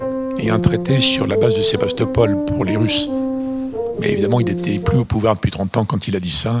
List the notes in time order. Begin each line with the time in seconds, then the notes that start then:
0.00 C4
0.44 F3
0.87 C4
1.30 A3
1.74 B3
1.99 C4
2.19 D4
2.65 D#4
2.86 D4
3.06 C4
3.73 A#3
3.95 G#3
4.14 G3
4.39 F3
4.82 A#3